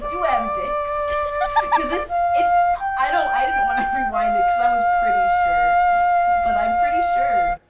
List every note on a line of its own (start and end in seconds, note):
0.00 2.07 D5
2.08 2.76 F5
2.78 4.12 G5
4.12 7.56 F5